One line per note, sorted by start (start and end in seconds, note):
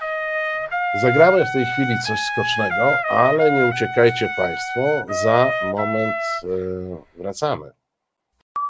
0.00 0.67 D#5
0.70 1.36 F5
1.36 2.04 F#5
2.04 2.70 G#5
2.70 3.03 F5
3.03 3.37 D#5
3.39 3.71 F5
3.71 5.06 F#5
5.08 5.75 D#5
5.77 6.44 E5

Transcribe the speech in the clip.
Zagramy w tej chwili coś skocznego, ale nie uciekajcie Państwo, za moment e, wracamy.